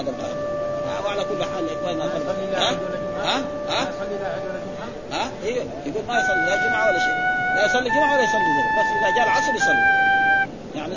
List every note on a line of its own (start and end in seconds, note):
0.00 6.09 D5
6.12 7.86 F#5
7.87 9.59 A5
9.59 10.45 G5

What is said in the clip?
هذا الفهم. وعلى كل حال إخواننا ها؟ ها؟ ها؟ ها؟ أيوه يقول ما يصلي لا جمعة ولا شيء. لا يصلي جمعة ولا يصلي ظهر بس إذا جاء العصر يصلي. يعني